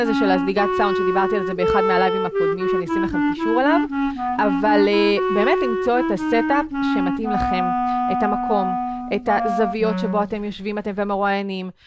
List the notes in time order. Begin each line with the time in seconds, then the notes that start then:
0.00 C#4
0.54 F#4
1.56 A4
2.31 G4
2.56 F#4
2.85 E4
3.09 D4
3.36 E4
3.61 D4
3.87 C#4
4.14 B3
4.37 C#4
4.62 D4
4.89 E4
5.13 F#4
5.91 E4
6.14 D#4
6.70 C#4
7.21 B3
9.24 A#3
9.77 F#3